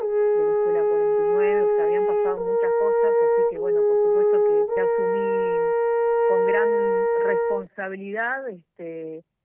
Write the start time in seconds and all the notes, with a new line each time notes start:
0.00 G#4
2.36 A#4
3.54 G#4
4.68 A#4